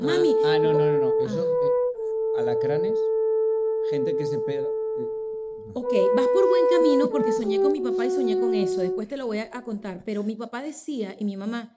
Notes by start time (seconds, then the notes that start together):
0.00 A4
1.30 B4
1.94 A4
5.82 B4
7.11 A4
7.43 G4
7.76 F#4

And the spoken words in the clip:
Ah, Mami. Ah, no, no, no, no. Eso, eh, alacranes, gente que se pega, eh, Ok, vas por buen camino porque soñé con mi papá y soñé con eso. Después te lo voy a, contar. Pero mi papá decía y mi mamá.